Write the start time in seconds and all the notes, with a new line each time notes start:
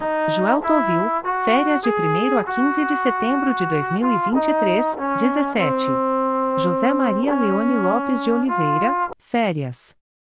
0.00 D#4
0.63 E4
1.24 F#4
1.82 G#4
2.46 F#4
4.01 F4
4.34 D#4
4.97 C#4
5.57 C4
7.28 C#4
8.48 F4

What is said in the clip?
Joel Tovil, férias de 1 a 15 de setembro de 2023, 17. José Maria Leone Lopes de Oliveira, férias.